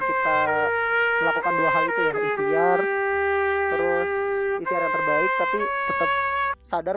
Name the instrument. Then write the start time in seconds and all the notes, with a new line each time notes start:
trumpet
0.00 C5
0.47 A#4
1.42 C5
1.88 A#4
2.13 G#4
2.37 G4
4.65 C5
5.58 C#5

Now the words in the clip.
kita melakukan dua hal itu ya ikhtiar terus ikhtiar yang terbaik tapi tetap sadar